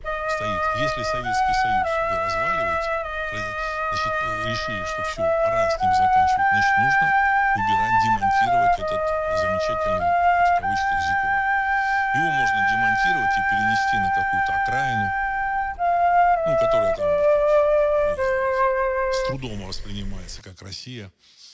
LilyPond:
\new Staff \with { instrumentName = "flute" } { \time 4/4 \tempo 4 = 99 dis''2 fis''4 e''4~ | e''4 dis''2.~ | dis''8 e''4 fis''4 g''4.~ | g''8 a''4 g''8 f''8 dis''4.~ |
dis''8 f''4 g''2~ g''8~ | g''1~ | g''2 f''4 e''4 | d''2 c''2 | }